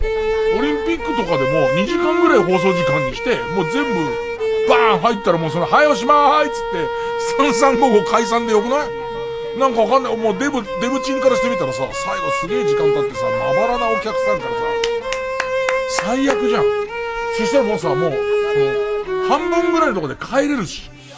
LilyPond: \new Staff \with { instrumentName = "violin" } { \time 4/4 \tempo 4 = 96 a'4. ais'8 c''4 f'4 | c''4 ais'2 a'4 | ais'1~ | ais'1~ |
ais'4 c''2 cis''4 | gis'4 c''4 cis''8 c''8 ais'4 | c''2 gis'4 ais'4~ | ais'8 fis'8 gis'4. fis'8 f'4 | }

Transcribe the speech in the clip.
オリンピックとかでも2時間ぐらい放送時間にして、もう全部、バーン入ったらもうその、はいおしまーいつって、3355解散でよくない？なんかわかんない。もうデブ、デブチンからしてみたらさ、最後すげえ時間経ってさ、まばらなお客さんからさ、最悪じゃん。そしたらもうさ、もう、その、半分ぐらいのとこで帰れるし。